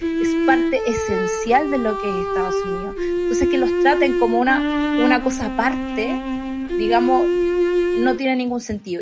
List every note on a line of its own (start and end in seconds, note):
0.01 0.74 E4
0.74 1.48 A4
1.49 2.96 G4
2.96 4.44 F4
4.46 5.19 D4
5.19 6.67 C4
6.69 8.18 F4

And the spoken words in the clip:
es parte esencial de lo que es Estados Unidos. Entonces, que los traten como una, una cosa aparte, digamos, no tiene ningún sentido.